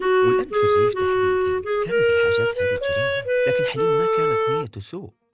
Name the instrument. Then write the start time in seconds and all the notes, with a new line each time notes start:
clarinet
0.00 F#4
0.50 G#4
0.92 F#4
1.63 G#4
1.88 A#4
2.55 B4
2.80 C#5
3.25 B4
3.74 A4